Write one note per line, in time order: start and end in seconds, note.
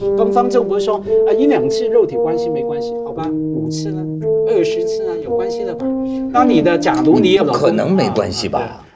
0.00 1.04 G3
1.05 2.11 A3
2.11 3.16 A#3
3.16 4.20 D#3
4.20 5.25 A3
5.27 5.79 A#3
5.79 6.32 C4
6.34 6.83 D4
6.83 7.36 D#4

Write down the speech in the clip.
东方舟不是说啊一两次肉体关系没关系，好吧，五次呢，二十次呢有关系的吧？那你的假如你有不老公可能没啊关系吧？